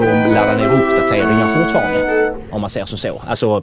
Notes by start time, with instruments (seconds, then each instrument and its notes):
0.00 double bass B3, horn D#4, viola B4, trumpet G5
0.30 double bass C4, trumpet F#5
0.59 horn E4, viola G4, trumpet E5
1.17 double bass A3, viola C#5, trumpet F#5
1.75 double bass B3, horn D#4, viola B4
2.07 viola A4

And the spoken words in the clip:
att ladda ner uppdateringar fortfarande? Om man ser som så. Alltså